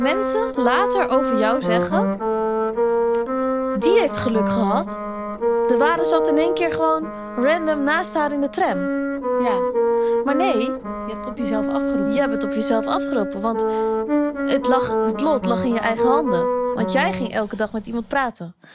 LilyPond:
\new Staff \with { instrumentName = "bassoon" } { \time 4/4 \tempo 4 = 111 c'4 b4 c'4 f8 g8 | a4 ais4 c'4 ais8 gis8 | g4 gis4 ais4 dis4~ | dis4 gis2. |
cis'4 b4 ais4 c'4 | gis4 cis'2.~ | cis'4 a4 d'8 cis'8 b8 a8 | gis8 fis8 gis8 ais8 b4 fis4 | }